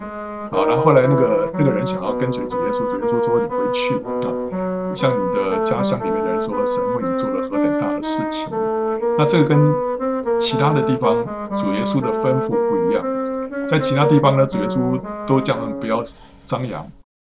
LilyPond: \new Staff \with { instrumentName = "bassoon" } { \time 4/4 \tempo 4 = 120 gis4 dis4 e4 fis4 | b,4 b4 ais4 b4 | b,4 fis4 b4 a8 g8 | a4 b4 c'4 d'4 |
dis'4 a4 ais4 b4 | c'8 ais8 a4 ais8 gis8 g4 | a4 ais4 c'4 cis'8 c'8 | ais8 gis8 fis4 gis4 cis4 | }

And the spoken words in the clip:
好，然后后来那个那个人想要跟随主耶稣，主耶稣说：“你回去啊。”向你的家乡里面的人说，神为你做了何等大的事情。那这个跟其他的地方主耶稣的吩咐不一样。在其他地方呢，主耶稣都叫他们不要张扬，